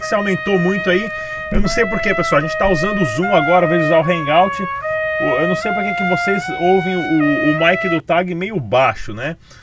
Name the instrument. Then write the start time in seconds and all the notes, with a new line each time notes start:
trumpet
0.00 D#5
1.63 E5
2.40 D#5
3.21 F5
3.59 D#5
4.01 C#5
4.81 D#5
5.61 F5
6.40 F#5
7.20 D#5
7.58 E5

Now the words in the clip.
que você aumentou muito aí. Eu não sei porquê, pessoal. A gente tá usando o Zoom agora, ao invés de usar o Hangout. Eu não sei por que vocês ouvem o, o mic do Tag meio baixo, né?